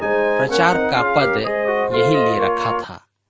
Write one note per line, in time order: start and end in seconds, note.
0.00 0.48 G#3
0.00 0.47 D#4
0.00 0.47 C5
0.00 0.48 G#5
0.47 0.71 A#3
0.47 0.71 C#4
0.47 0.95 A#4
0.47 0.93 F#5
0.71 0.95 C4
0.71 0.94 D#4
0.93 1.42 C#4
0.93 1.18 F4
0.93 1.19 G#4
0.93 1.40 F5
1.18 1.42 G4
1.18 1.42 A#4
1.42 1.89 G#3
1.42 1.67 G#4
1.42 2.37 C5
1.42 1.90 D#5
1.67 1.90 F#4
1.90 2.36 A3
1.90 2.84 F4
1.90 2.13 F5
2.13 2.36 D#5
2.36 2.83 A#3
2.36 2.84 A#4
2.36 2.84 C#5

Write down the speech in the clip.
प्रचार का पद यही ले रखा था।